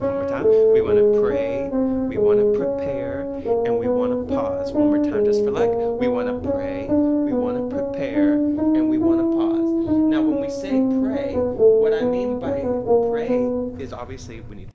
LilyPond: \new Staff \with { instrumentName = "tuba" } { \time 4/4 \tempo 4 = 140 cis'4 a4 gis4 cis'4 | c'4 gis4 cis'2 | ais4 b4 cis'4 d'4 | gis4 ais4 b4 cis'4 |
d'4 b4 cis'4 d'4 | dis'4 e'2 dis'4 | cis'4 c'4 cis'8 b8 a4 | b4 cis'8 b8 ais4 b4 | }